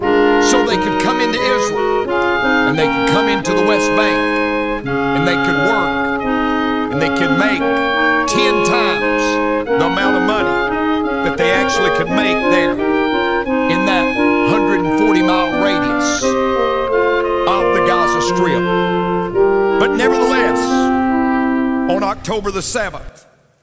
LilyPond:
<<
  \new Staff \with { instrumentName = "oboe" } { \time 4/4 \tempo 4 = 87 ais'4 dis''2 f''4 | g''4 gis''2 f''4~ | f''4 dis''4 f''4 g''4 | gis''2 fis''4 f''8 dis''8 |
f''8 g''4 gis''4 g''4 gis''8~ | gis''4. g''4. f''8 dis''8~ | dis''8 f''8 dis''8 d''4 c''4. | ais'4 a'4 g'2 | }
  \new Staff \with { instrumentName = "saxophone" } { \time 4/4 f'4 ais'4 b'8 ais'8 gis'4 | ais'4 c''2 gis'4~ | gis'2. cis''4~ | cis''4 c''4 ais'8 gis'4.~ |
gis'8 cis''4 dis''8 c''8 ais'4 c''8~ | c''8 ais'4. c''8 d''4 c''8~ | c''2 ais'4 a'4 | g'4 f'4. e'4. | }
  \new Staff \with { instrumentName = "clarinet" } { \time 4/4 d'4 dis'4 gis'8 fis'8 f'8 dis'8 | cis'4 dis'2 cis'4~ | cis'4 dis'4 cis'4. dis'8 | f'4 dis'4 cis'8 dis'8 f'8 dis'8 |
cis'8 ais'8 gis'8 dis'16 gis'16 f'8 g'8 f'8 dis'8~ | dis'8 f'4 dis'4 d'4 g'8~ | g'8 f'2.~ f'8~ | f'8 e'16 d'16 c'2. | }
  \new Staff \with { instrumentName = "tuba" } { \time 4/4 gis4 fis4 gis4 cis'8 c'8 | ais4 gis2 cis4 | cis'4 c'4 cis'8 c'8 ais4 | gis2 ais8 c'8 cis'8 dis'8 |
cis'8 ais16 c'16 ais8 c'8 d'8 dis'8 cis'8 c'8~ | c'8 d'4 dis'4 b4 c'8 | ais8 a4 ais4 f4. | g4 a8 ais8 c'2 | }
>>